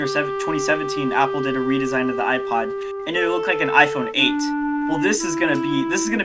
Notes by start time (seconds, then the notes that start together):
0.00 G4
3.11 A4
4.14 D4
5.16 E4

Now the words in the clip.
or 2017, Apple did a redesign of the iPod, and it looked like an iPhone 8. Well, this is gonna be this is gonna